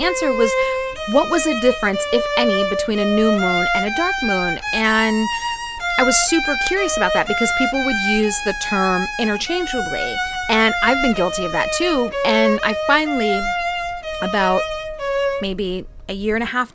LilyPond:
\new Staff \with { instrumentName = "violin" } { \time 4/4 \tempo 4 = 124 c''2 dis''2 | d''2 dis''4 f''4 | g''4. gis''8 ais''2 | f''4 g''4 dis''4 f''4 |
g''4 gis''2~ gis''8 fis''8~ | fis''2 f''4 dis''4~ | dis''4 cis''4 dis''4 f''4~ | f''4 dis''2 cis''4 | }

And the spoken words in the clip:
answer was, what was the difference, if any, between a new moon and a dark moon? And I was super curious about that because people would use the term interchangeably. And I've been guilty of that too. And I finally, about maybe a year and a half,